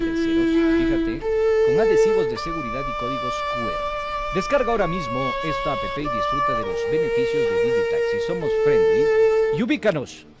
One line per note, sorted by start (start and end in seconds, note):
0.00 1.20 E4
1.21 2.36 A4
2.36 4.76 D5
4.79 5.99 C#5
6.03 6.62 D5
6.62 8.41 A#4
8.41 9.61 A4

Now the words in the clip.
terceros, fíjate, con adhesivos de seguridad y códigos QR. Descarga ahora mismo esta app y disfruta de los beneficios de Digitaxi. Somos friendly y ubícanos.